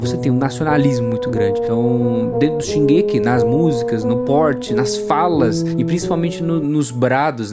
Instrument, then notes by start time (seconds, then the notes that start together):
tuba
0.00 B2
0.67 B3
1.34 A#3
2.00 B3
2.32 A#3
2.67 G#3
3.34 A#3
4.01 B3
4.66 G#3
5.33 E3
6.00 F#3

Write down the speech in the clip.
Você tem um nacionalismo muito grande. Então, dentro do Shingeki, nas músicas, no porte, nas falas e principalmente no- nos brados,